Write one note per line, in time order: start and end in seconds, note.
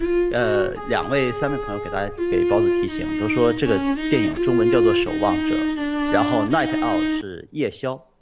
0.00 0.35 F4
0.36 0.73 F#4
0.76 2.18 G#4
2.18 2.88 F4
2.88 3.60 D#4
3.64 3.97 C#4
3.97 4.33 D#4
4.37 5.06 F4
5.06 5.76 D#4
5.76 6.48 D4
6.51 7.21 D#4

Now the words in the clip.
呃，两位、三位朋友给大家给包子提醒，都说这个电影中文叫做《守望者》，然后 Night Owl 是夜宵，